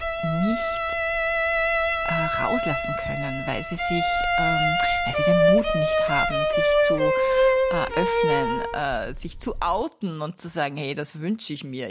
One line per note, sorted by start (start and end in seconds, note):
0.00 3.77 E5
3.77 5.14 F5
5.14 5.59 D5
5.63 6.08 D#5
6.08 6.30 F5
6.30 6.52 D#5
6.52 6.98 D5
6.98 7.89 C5
7.89 8.80 A#4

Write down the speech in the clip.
nicht äh, rauslassen können, weil sie sich, ähm, weil sie den Mut nicht haben, sich zu äh, öffnen, äh, sich zu outen und zu sagen, hey, das wünsche ich mir.